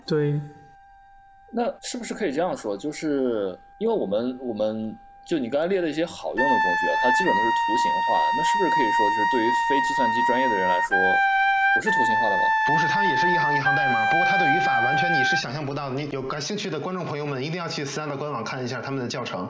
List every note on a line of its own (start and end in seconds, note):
0.00 6.36 G5
6.36 7.25 A5
7.25 10.88 A#5
10.90 11.81 G5
11.85 13.63 A5
13.63 15.45 G5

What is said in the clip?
对。那是不是可以这样说？就是因为我们我们就你刚才列的一些好用的工具啊，它基本都是图形化。那是不是可以说，就是对于非计算机专业的人来说？不是图形化的吗？不是，它也是一行一行代码。不过它的语法完全你是想象不到。你有感兴趣的观众朋友们，一定要去 Stata 的官网看一下他们的教程。